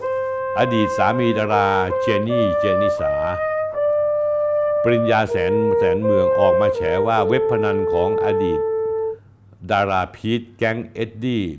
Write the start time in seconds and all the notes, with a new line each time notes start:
0.00 C5
1.51 A#4
1.88 C5
2.28 D5
2.98 D#5
3.74 D5
5.27 A#4
6.01 C5
6.74 A#4
7.14 A4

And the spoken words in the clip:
อดีตสามีดาราเจนนี่เจนิสาปริญญาแสนแสนเมืองออกมาแฉว่าเว็บพนันของอดีตดาราพีทแก๊งเอ็ดดี้